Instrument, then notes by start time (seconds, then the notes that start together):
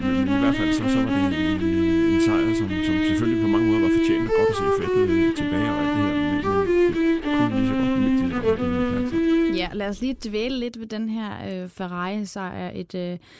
viola
0.00 C4
0.26 C#4
0.53 D#4
0.82 C4
1.07 C#4
1.31 D#4
1.60 E4
2.69 D#4
3.23 E4
4.28 A4
4.52 G4
4.82 F#4
5.07 E4
5.36 D4
6.43 G4
6.66 F4
6.93 E4
7.24 D4
7.50 C4
8.31 B3
8.43 A3
8.57 B3
9.11 E4